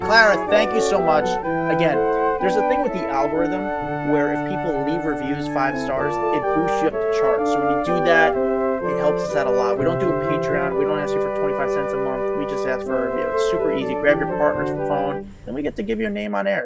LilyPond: <<
  \new Staff \with { instrumentName = "flute" } { \time 4/4 \tempo 4 = 126 cis''4 d''4 e''8 fis''8 g''4 | fis''4 g''4 e''4 fis''4~ | fis''2.~ fis''8 gis''8~ | gis''8 a''4 g''4 e''4 f''8~ |
f''8 g''8 f''8 e''4 d''4.~ | d''8 e''2 d''4.~ | d''2. e''4~ | e''4 d''4 c''4 b'4 | }
  \new Staff \with { instrumentName = "flute" } { \time 4/4 a'8 gis'8 fis'4 g'8 a'8 b'4 | c''4 b'4 a'2~ | a'1~ | a'8 d''2 cis''4 d''8~ |
d''4. c''2 b'8~ | b'8 c''2 b'4.~ | b'2. c''4~ | c''8 b'8 a'8 g'8 a'8 fis'8 g'4 | }
  \new Staff \with { instrumentName = "horn" } { \time 4/4 fis'8 e'8 d'8 cis'8 b4 e'4~ | e'4 d'4 e'4 d'4~ | d'1 | e'8 f'4 ais'4 a'4.~ |
a'8 g'2 a'4 g'8~ | g'1~ | g'1 | a'4 d'2. | }
  \new Staff \with { instrumentName = "tuba" } { \time 4/4 fis4 b8 a8 g8 fis8 e4 | a4 b4 cis'4 d'4 | d2. d'4 | c'8 ais8 a8 g4 a4 d'8~ |
d'8 b4 c'4 f4 g8~ | g8 c8 d8 e8 f8 g4.~ | g2. c'8 b8 | a8 g8 fis8 e8 fis8 d8 g4 | }
>>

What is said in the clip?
Clara, thank you so much. Again, there's a thing with the algorithm where if people leave reviews five stars, it boosts you up the charts. So when you do that, it helps us out a lot. We don't do a Patreon. We don't ask you for 25 cents a month. We just ask for a review. It's super easy. Grab your partner's phone, then we get to give you a name on air.